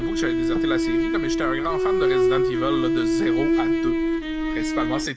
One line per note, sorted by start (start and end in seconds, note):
0.00 1.68 E4
1.68 2.53 F#4
2.53 4.21 E4
4.21 5.06 D#4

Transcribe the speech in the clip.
bout que j'avais déserté la série, là, mais j'étais un grand fan de Resident Evil de 0 à 2 principalement ces